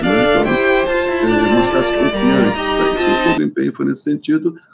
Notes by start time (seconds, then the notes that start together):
0.00 D4 A4 D5 F5
0.44 E4 G4 C5 G5
0.85 F4 A5
1.08 E4
1.27 D4 D5
1.49 C4
1.72 A#3
1.95 A3
2.12 G3 A#3 A#5
2.46 F4
2.54 D#4 G4 D#5
2.96 C4 F4 A5
3.17 D#4